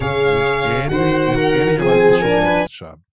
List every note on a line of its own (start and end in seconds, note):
0.00 0.88 C#3
0.00 0.87 G#4
0.00 0.88 C#5
0.00 0.88 F5
0.87 1.76 D#3
0.87 1.77 F#4
0.87 1.35 C5
0.87 1.78 F#5
1.35 1.79 A#4
1.76 2.65 F3
1.76 2.23 C4
1.76 2.21 G#4
1.76 2.67 G#5
2.21 2.67 D4
2.21 2.43 A#4
2.44 2.67 B4